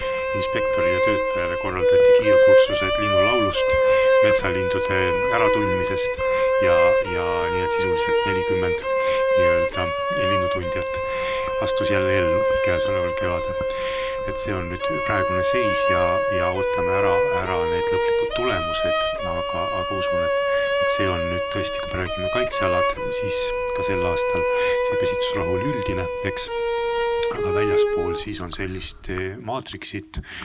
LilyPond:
\new Staff \with { instrumentName = "violin" } { \time 4/4 \tempo 4 = 68 c''2 b'8 c''8 d''4 | c''4 b'2 c''4 | ais'2 c''4 cis''4 | c''1~ |
c''8. cis''2 b'4 ais'16~ | ais'8. dis''4 cis''2~ cis''16~ | cis''4 dis''8 cis''8 b'2~ | b'2 ais'4 gis'4 | }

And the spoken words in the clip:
inspektorile, töötajale korraldati kiirkursused linnulaulust, metsalindude äratundmisest ja, ja nii et sisuliselt nelikümmend nii-öelda linnutundjat astus jälle ellu käesoleval kevadel. et see on nüüd praegune seis ja, ja ootame ära, ära need lõplikud tulemused, aga, aga usun, et, et see on nüüd tõesti, kui me räägime kaitsealad, siis ka sel aastal see pesitsusrahu oli üldine, eks aga väljaspool siis on sellist eh, maatriksit